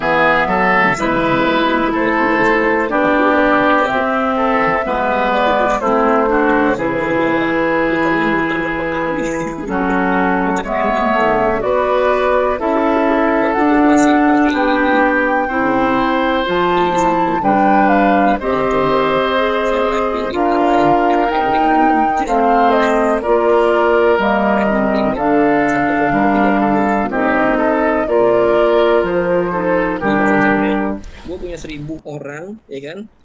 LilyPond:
<<
  \new Staff \with { instrumentName = "flute" } { \time 4/4 \tempo 4 = 62 e''2 c''4 d''4 | e''4. d''8 c''4 b'4~ | b'2 a'4 e''4 | d''4 e''4 fis''4 g''4~ |
g''4 a''4 g''8 f''8 dis''4~ | dis''4 f''4 g''4 f''8 dis''8 | d''4 dis''4 f''2 | dis''4 d''4 c''4 ais'4 | }
  \new Staff \with { instrumentName = "oboe" } { \time 4/4 gis'8 a'8 b'4 a'4 g'4~ | g'8 a'8 b'4 e'8 fis'8 gis'4~ | gis'2 fis'4 cis''4 | b'4 a'2 g'4 |
c''2 b'4 c''4~ | c''4 ais'2 c''4 | ais'2 a'4 ais'8 a'8 | g'8 a'8 ais'4. a'8 g'4 | }
  \new Staff \with { instrumentName = "clarinet" } { \time 4/4 b4 e'2 d'4 | c'4 b4 c'8 d'8 e'4~ | e'2 cis'4 b4 | fis'4 e'4 d'2 |
e'4 f'8 e'8 d'4 g'4 | gis'4 f'4 dis'4 c'4 | f'4 ais8 c'8 d'2 | dis'4 f'4. dis'8 d'4 | }
  \new Staff \with { instrumentName = "bassoon" } { \time 4/4 e8 fis8 gis4 a4 b4 | c'4 gis4 a4 e4~ | e2 fis4 gis8 a8 | b4 cis'4 d'4 b4 |
c'4 f4 g4 c'4~ | c'4 d'4 dis'4 a4 | ais4 g4 d4 g4 | c'4 ais4 f4 g4 | }
>>